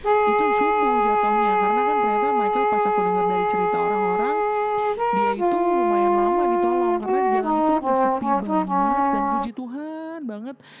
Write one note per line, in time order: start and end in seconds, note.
0.03 4.95 G#4
4.95 5.35 A#4
5.35 6.99 F4
7.02 7.42 F#4
7.42 7.80 D#4
7.80 8.20 C4
8.20 8.40 C#4
8.45 8.64 D#4
8.64 9.46 C#4